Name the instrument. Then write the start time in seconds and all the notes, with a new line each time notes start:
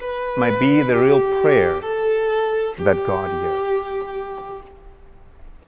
violin
0.00 B4
0.91 G4
1.81 A4
2.78 G4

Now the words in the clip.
may be the real prayer that God hears.